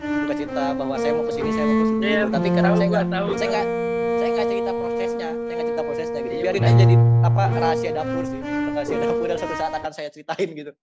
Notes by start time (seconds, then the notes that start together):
0.00 D4
0.46 C4
0.93 A#3
1.41 A3
2.34 F3
3.31 A#3
6.58 A#2
7.51 A#3
7.98 C4
8.42 D4
8.91 A#3
9.37 D#4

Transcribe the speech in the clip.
suka cerita bahwa saya mau ke sini saya mau ke situ ya, gitu. Tapi kadang saya nggak saya nggak saya nggak cerita prosesnya saya nggak cerita prosesnya gitu. Ya, biarin bener. aja jadi apa rahasia dapur sih. Rahasia dapur yang suatu saat akan saya ceritain gitu.